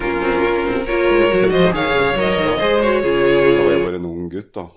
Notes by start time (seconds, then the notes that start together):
0.00 A#3 C#4 F4 A#4
0.21 C4
0.43 C#4
0.66 C4
0.85 A#3 F4 A#4 C#5
1.09 G#3
1.30 F#3 F#4
1.50 F3 C5 D#5
1.71 D#3 G#4 C#5 F5
1.93 C#3
2.15 F#3 A#4 D#5
2.37 D#3
2.58 G#3 G#4 C5
2.81 F#4 C#5
3.02 C#3 F4 G#4